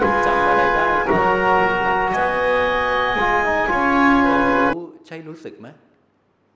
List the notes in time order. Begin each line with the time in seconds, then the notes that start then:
0.00 G#3 F4 B4 G#5
1.05 F#4 A#4 A#5
1.11 F#3
2.11 B3 D#5 G#5
3.15 G#3 F4
3.45 D#4
3.68 C#4 F4 C#5
4.24 B4